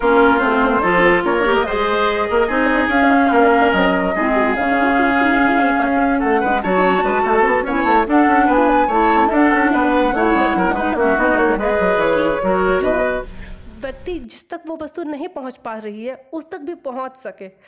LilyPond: <<
  \new Staff \with { instrumentName = "flute" } { \time 4/4 \tempo 4 = 145 ais'4 c''2 cis''8. dis''16~ | dis''2. f''4~ | f''4 dis''2 f''4~ | f''2. fis''4 |
a''2~ a''8 gis''8 a''8 fis''8~ | fis''8 gis''4 a''4 fis''4.~ | fis''2~ fis''8 e''8 dis''8 cis''8 | dis''4 cis''2 dis''4 | }
  \new Staff \with { instrumentName = "oboe" } { \time 4/4 f'2 a'4 ais'4 | c''4. ais'8 gis'2 | ais'2 gis'2~ | gis'2. a'8 b'8 |
cis''4 b'8 a'4 cis''4 a'8~ | a'8 b'4 cis''4 a'4 b'8~ | b'8 cis''4 ais'8 b'8 fis'4. | b'2 ais'4 b'4 | }
  \new Staff \with { instrumentName = "clarinet" } { \time 4/4 cis'4 c'4 f'4. g'8 | gis'2 dis'4 cis'4~ | cis'2 c'4 cis'4~ | cis'1 |
fis'2~ fis'8 e'4 d'8~ | d'4. e'4 d'4.~ | d'8 e'4. dis'8 cis'8 dis'4 | gis'2 fis'2 | }
  \new Staff \with { instrumentName = "bassoon" } { \time 4/4 ais4 a4 f4 ais4 | gis4. ais8 c'4 cis'4 | ais4 fis4 gis4 cis4~ | cis2 cis'4 a8 gis8 |
fis4 gis8 a8 b8 cis'8 a8 d'8 | cis'8 b4 a4 d'8 cis'8 b8~ | b8 a8 gis8 fis8 gis8 ais8 b8 ais8 | gis8 fis8 e4 fis4 b,4 | }
>>